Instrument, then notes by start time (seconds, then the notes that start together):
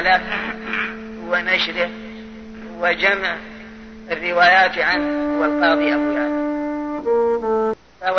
bassoon
0.00 A3
4.91 D4
7.04 A#3
7.40 A3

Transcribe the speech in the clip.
له ونشره وجمع الروايات عنه هو القاضي أبو يعلى. فهو